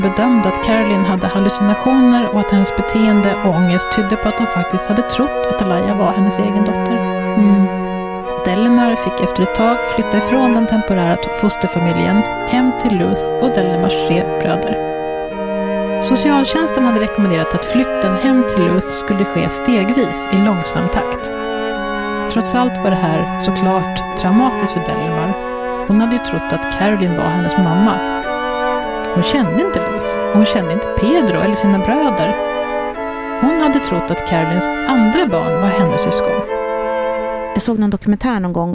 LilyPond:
<<
  \new Staff \with { instrumentName = "violin" } { \time 4/4 \tempo 4 = 51 cis''4 dis''4 f''4 fis''8 f''8 | dis''4 cis''2 dis''4 | f''8 fis''16 gis''16 fis''16 f''4.~ f''16 dis''4~ | dis''1 |
f''2 fis''4 a''4~ | a''2 gis''4 fis''4~ | fis''4 e''8 d''8 cis''4 d''4 | e''4 f''4 e''8 d''8 c''4 | }
  \new Staff \with { instrumentName = "flute" } { \time 4/4 gis'8 ais'8 b'2 cis''4~ | cis''8 b'8 ais'2 b'4~ | b'4 ais'4. gis'8 g'4~ | g'4 ais'4 c''8 cis''8 dis''8 c''8 |
cis''1~ | cis''2. a'4 | d''8 cis''8 b'4. a'4 gis'8 | a'2 b'4 a'4 | }
  \new Staff \with { instrumentName = "trombone" } { \time 4/4 f'4 fis'4 gis'4 fis'4~ | fis'1 | dis'2 d'4 ais4~ | ais4 dis'4 gis'2~ |
gis'2 cis'4 fis'4~ | fis'2 e'4 d'8 e'8 | d'4 e'2 d'4 | e'4 d'4 b4 e'4 | }
  \new Staff \with { instrumentName = "cello" } { \time 4/4 cis'4 b4 ais8 gis8 ais4 | b4 fis2 b4 | ais8 gis8 ais4 ais,4 dis4~ | dis4 g4 gis8 ais8 c'8 gis8 |
cis'4. b8 a8 gis8 fis4~ | fis8 gis8 a8 b8 cis'4 d'8 cis'8 | b8 a8 gis4 a4 b4 | cis'4 d'4 gis4 a4 | }
>>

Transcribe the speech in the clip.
bedömde att Caroline hade hallucinationer och att hennes beteende och ångest tydde på att de faktiskt hade trott att Alaya var hennes egen dotter. Mm. Delimar fick efter ett tag flytta ifrån den temporära fosterfamiljen hem till Luth och Delimars tre bröder. Socialtjänsten hade rekommenderat att flytten hem till Luth skulle ske stegvis i långsam takt. Trots allt var det här såklart traumatiskt för Delimar. Hon hade ju trott att Caroline var hennes mamma. Hon kände inte Luth och hon kände inte Pedro eller sina bröder. Hon hade trott att Carolines andra barn var hennes syskon. Jag såg någon dokumentär någon gång